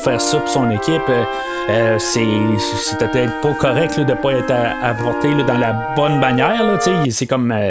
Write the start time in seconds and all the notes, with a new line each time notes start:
0.00 D4 F4 A#4 F5
0.72 E4 G4 C5 G5
1.42 F4 G#5
2.12 D4 A#4 A#5
2.83 D#4 G5
3.57 D4
4.25 C4 C5 G#5
4.96 D4 F4 A#4
5.66 D#4 G5
6.02 A#4 D#5
6.36 A#3 D5 F5
6.71 G#4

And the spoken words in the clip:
faire ça pour son équipe, c'est peut-être pas correct de de pas être apporté dans la bonne manière. C'est comme